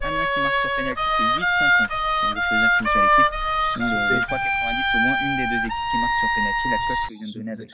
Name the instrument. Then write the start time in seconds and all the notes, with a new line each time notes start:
oboe
0.00 C#5
0.96 D#5
1.40 F5
1.89 D#5
2.35 F5
2.84 D5
3.30 D#5
3.79 F5
4.28 G5
5.69 A#5